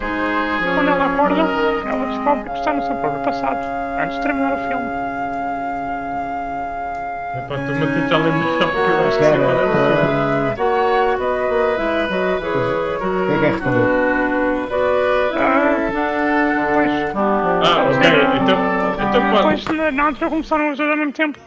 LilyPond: <<
  \new Staff \with { instrumentName = "flute" } { \time 4/4 \tempo 4 = 98 c''4 cis''4 dis''2 | f''1~ | f''1~ | f''16 gis''2 fis''8 e''8 dis''8.~ |
dis''16 e''4 fis''4 dis''4 e''8 dis''16~ | dis''16 cis''2 b'4.~ b'16 | d''4 e''4 fis''2 | g'4 c''4 d''2 | }
  \new Staff \with { instrumentName = "oboe" } { \time 4/4 gis'2 ais'4 gis'4~ | gis'1~ | gis'1~ | gis'4~ gis'16 cis''2 b'8.~ |
b'4~ b'16 cis''4 b'4.~ b'16~ | b'4~ b'16 ais'4 fis'4.~ fis'16 | b'4. a'2~ a'8 | d'4 g'4 a'4 g'4 | }
  \new Staff \with { instrumentName = "clarinet" } { \time 4/4 dis'4 cis'2 c'4 | cis'1~ | cis'1~ | cis'8. dis'8 e'4 fis'4.~ fis'16~ |
fis'16 gis'4 fis'2 e'8 fis'16~ | fis'16 gis'4 fis'8 e'8 d'4.~ d'16 | fis'4 e'4 d'2 | b4 c'2 b4 | }
  \new Staff \with { instrumentName = "bassoon" } { \time 4/4 gis4 f4 fis8 dis8 gis4 | cis1~ | cis1~ | cis16 cis'4. b8 ais4 b8 a16~ |
a16 gis4 ais4 b8 ais8 gis8 fis16~ | fis16 e4 fis4 b,4.~ b,16 | b4 cis'4 d'4 d4 | g8 f8 e4 fis4 g4 | }
>>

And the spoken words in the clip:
Quando ela acorda, ela descobre que está no seu próprio passado, antes de terminar o filme. É pá, estou-me a tentar lembrar porque eu acho que sei qual é o filme. hum, eu vou- Quem é que quer responder? Ah, pois. Ah, pode ok. Então, então pode. Depois, na, na altura, começaram os dois ao mesmo tempo.